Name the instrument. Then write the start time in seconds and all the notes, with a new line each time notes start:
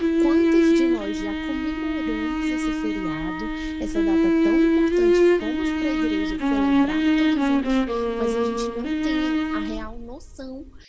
viola
0.00 E4
0.99 D#4
3.94 E4
4.91 F4
5.39 D#4
6.40 C#4
6.87 D#4
7.37 C#4
7.64 C4
7.87 A#3
8.84 D#4